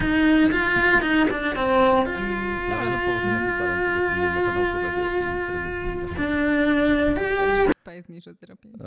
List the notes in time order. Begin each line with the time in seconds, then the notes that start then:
0.00 D#4
0.51 F4
1.01 D#4
1.30 D4
1.55 C4
2.05 F4
6.17 D4
7.16 G4